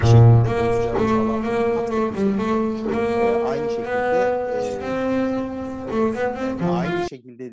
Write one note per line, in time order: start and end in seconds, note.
0.01 0.46 A#2
0.46 0.94 A#3
0.97 1.43 A3
1.43 1.90 A#3
1.90 2.14 A3
2.14 2.38 G3
2.38 2.86 A3
2.92 3.85 A#3
3.85 4.80 B3
4.80 5.88 C4
5.91 6.14 A3
6.14 6.34 B3
6.34 6.58 C4
6.60 6.84 F3
6.84 7.08 F4